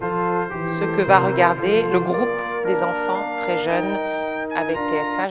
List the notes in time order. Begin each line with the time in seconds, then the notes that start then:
0.00 F3 F4 A4 C5
0.50 E3 G4
0.80 A4
1.03 C3 F4 A#4
1.32 E4
1.56 F3 F4 A4
2.10 A#3 A#4 D5
2.63 D4 A#4
3.15 F5
3.67 D#4 G5
4.49 G#5
4.73 D4 F4 A#5